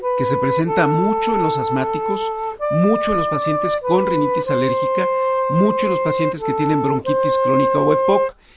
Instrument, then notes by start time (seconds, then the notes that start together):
saxophone
0.00 B4
0.64 A4
2.58 D5
3.81 B4
4.44 C5
6.37 A4
7.04 C5